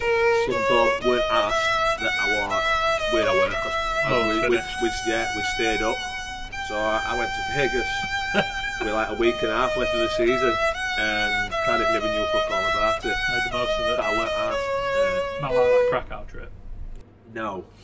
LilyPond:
\new Staff \with { instrumentName = "violin" } { \time 4/4 \tempo 4 = 120 ais'4 cis''4 dis''4 e''4 | fis''4 e''4 dis''8 cis''8 e''4~ | e''4 fis''2.~ | fis''4 g''2.~ |
g''2~ g''8 dis''4.~ | dis''8 e''4 fis''4. e''4 | dis''4 e''4 fis''4 dis''4 | e''8 dis''8 cis''2 b'4 | }